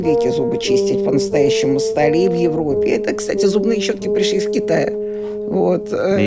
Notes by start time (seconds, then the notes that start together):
0.02 A#3
0.65 G3
1.30 A3
1.98 A#3
2.69 G#3
3.33 G3
4.00 G#3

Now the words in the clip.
веке зубы чистить по-настоящему стали и в Европе. Это, кстати, зубные щетки пришли из Китая. Вот. э,